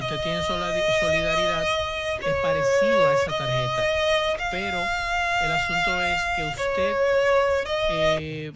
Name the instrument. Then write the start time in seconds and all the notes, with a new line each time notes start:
violin
0.00 D#5
2.21 C#5
3.28 D#5
4.38 F5
6.57 C#5
7.65 D#5